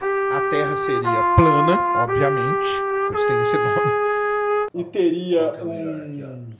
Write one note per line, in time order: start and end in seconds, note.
0.01 1.04 G4
1.04 2.08 F4
2.08 3.12 G4
3.13 4.68 G#4